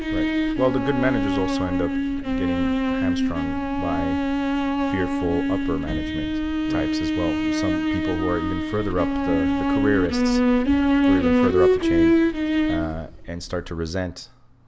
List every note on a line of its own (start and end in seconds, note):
0.00 0.55 D#4
0.55 2.23 C#4
2.23 3.34 C4
3.34 5.86 C#4
5.86 8.95 D#4
8.95 10.08 C#4
10.10 10.66 B3
10.66 11.21 C#4
11.21 11.49 B3
11.49 11.77 F#4
11.81 12.33 E4
12.33 12.89 D#4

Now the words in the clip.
Right. Well, the good managers also end up getting hamstrung by fearful upper management types as well. Some people who are even further up the the careerists, or even further up the chain, uh, and start to resent